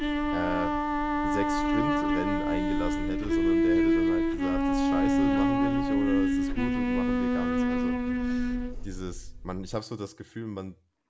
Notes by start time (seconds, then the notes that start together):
0.00 D4
3.28 E4
4.37 C#4
6.55 B3